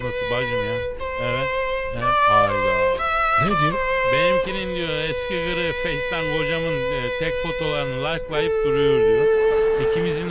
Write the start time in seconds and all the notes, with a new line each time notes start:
0.00 B4
0.99 C5
2.01 D5
2.48 C5
2.98 E5
3.49 D5
3.71 C5
4.47 B4
8.32 A4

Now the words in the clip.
nasıl bacım ya? Evet. Evet. Hayda. Ne diyor? Benimkinin diyor eski gırı Face'ten kocamın e, tek fotolarını likelayıp duruyor diyor. İkimizin